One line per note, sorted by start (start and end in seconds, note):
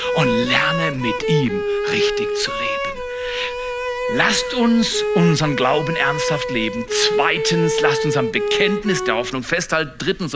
0.00 0.45 B4
0.45 0.94 C#5
1.00 1.21 B4
1.21 1.45 A4
1.47 2.45 G#4
2.45 2.94 C#5
2.94 4.91 B4
4.92 5.39 G#4
5.39 6.87 B4
6.87 7.35 G#4
7.35 8.33 A4
8.33 8.82 G#4
8.84 9.33 F#4